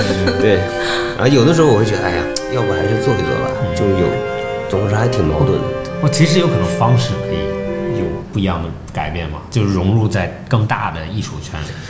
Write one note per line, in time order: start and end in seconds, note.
0.00 1.17 B3
0.00 0.59 G4
0.00 1.17 D5
0.00 1.19 G5
0.62 1.16 F4
1.16 1.76 C4
1.16 1.75 D#4
1.16 7.05 C5
1.16 2.36 G#5
1.81 2.37 D4
1.81 2.37 F4
2.36 2.96 D#4
2.36 3.54 G4
2.36 3.54 G5
2.99 3.54 C4
3.54 4.13 G#3
3.54 4.70 G#4
3.54 4.73 F5
4.14 4.73 A#3
4.70 5.89 C4
4.70 5.88 G4
4.70 5.29 D#5
5.29 8.24 D5
5.88 7.07 F3
5.88 7.05 G#4
7.07 8.26 G3
7.07 7.66 G4
7.07 8.24 B4
7.66 8.25 F4